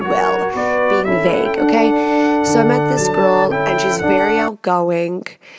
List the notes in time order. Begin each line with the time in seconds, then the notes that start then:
0.00 F#3 F#4 A#4 C#5
0.53 B3 B4 D5
1.04 C#4 E4 A4 E5
1.32 F#5
1.44 G5
1.56 D4 F#5
2.46 D3
2.96 F#3 A5
3.49 C#4 E4 G5
3.98 D4 F#5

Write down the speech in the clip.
will, being vague, okay? So I met this girl and she's very outgoing,